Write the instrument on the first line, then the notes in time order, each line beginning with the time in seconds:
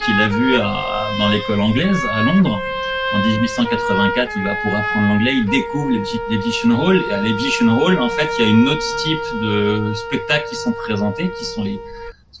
oboe
0.00 G#4
0.30 A#4
0.60 C5
1.82 C#5
2.44 C5
3.64 A#4
4.25 G#4
5.47 A#4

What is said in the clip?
qu'il a vues dans l'école anglaise à Londres. En 1884, il va pour apprendre l'anglais, il découvre l'Egyptian Hall. Et à l'Egyptian Hall, en fait, il y a une autre type de spectacles qui sont présentés, qui sont les, ce